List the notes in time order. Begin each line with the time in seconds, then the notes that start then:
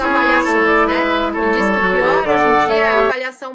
0.00 C#4 E4 G#4 C#5
0.23 B3
0.43 A3 A4
0.66 D5
0.87 G#3 B4 E5
1.33 A3 A4 C#5
1.57 G3
1.79 F#3 F#4
1.99 E3 G4
2.23 D3 A4 D5 F#5
2.67 A3 C#5 E5
2.93 G4